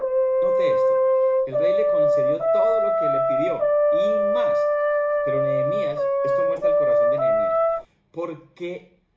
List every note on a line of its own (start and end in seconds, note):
0.00 1.50 C5
1.52 2.40 D5
2.40 3.60 E5
3.60 5.96 D5
5.96 6.56 C#5
6.61 7.18 D5
7.18 7.78 E5